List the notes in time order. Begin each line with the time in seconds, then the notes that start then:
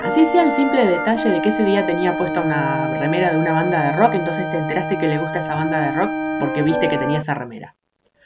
0.00 A#3 D4 A#4 F5
1.13 D#4 G5
2.21 D#3
5.55 D#4
6.41 C5
6.66 B3 D4 D5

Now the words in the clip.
Así sea el simple detalle de que ese día tenía puesta una remera de una banda de rock, entonces te enteraste que le gusta esa banda de rock porque viste que tenía esa remera.